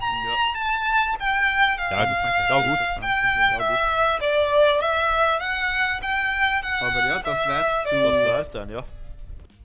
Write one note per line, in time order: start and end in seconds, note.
0.00 0.54 A#5
0.54 1.15 A5
1.19 1.77 G5
1.77 2.99 F5
3.01 3.58 G5
3.58 4.19 E5
4.20 4.81 D5
4.81 5.39 E5
5.39 6.00 F#5
6.02 6.62 G5
6.62 7.22 F#5
7.24 7.85 E5
7.85 8.45 D5